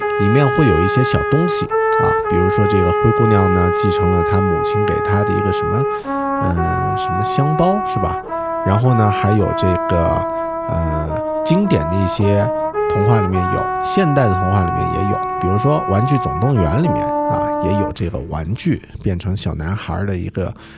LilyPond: \new Staff \with { instrumentName = "trombone" } { \time 4/4 \tempo 4 = 107 gis'2. a'4 | gis'1~ | gis'2~ gis'8. cis'4 fis'16~ | fis'2~ fis'8. e'4 fis'16~ |
fis'8. e'2. dis'16~ | dis'8. e'4 dis'4 gis'4 fis'16~ | fis'1~ | fis'4. e'8 d'2 | }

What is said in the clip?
里面会有一些小东西啊，比如说这个灰姑娘呢，继承了她母亲给她的一个什么，嗯，什么香包是吧？然后呢，还有这个，呃。经典的一些童话里面有，现代的童话里面也有，比如说《玩具总动员》里面啊，也有这个玩具变成小男孩的一个